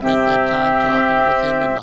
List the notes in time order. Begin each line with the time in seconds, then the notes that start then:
0.00 C3 C4 G4 E5
0.90 C4